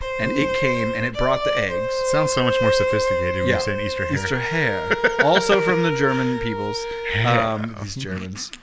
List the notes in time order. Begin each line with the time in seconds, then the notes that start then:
0.01 C5
1.14 D5
1.67 C5
4.14 A#4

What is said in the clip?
and it came and it brought the eggs. sounds so much more sophisticated when you're saying Easter hare. Easter hare. also from the German peoples. Um, these Germans.